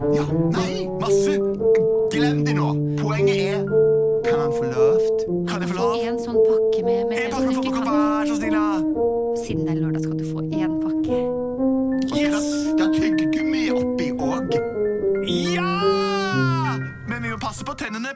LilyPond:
\new Staff \with { instrumentName = "tuba" } { \time 4/4 \tempo 4 = 114 d8 e8 fis4 g4 a4 | d2 g4 a4 | ais4 a4 f4 ais4 | a4 ais4 c'4 d'4 |
dis'4 ais4 dis2 | dis'4 b4 c'4 d'4 | dis'2 b4 c'8 ais8 | gis8 g8 f4 g4 c4 | }